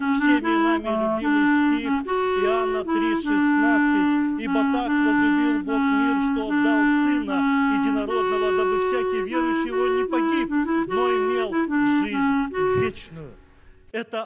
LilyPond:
\new Staff \with { instrumentName = "clarinet" } { \time 4/4 \tempo 4 = 149 cis'8 d'8 e'4 a4 d'4~ | d'8 cis'8 fis'2 e'4 | d'2. cis'4 | d'2 cis'2 |
d'2 cis'2 | fis'2. e'4 | fis'4 e'4 d'8 e'8 fis'4~ | fis'8 e'8 d'4 cis'4 fis'4 | }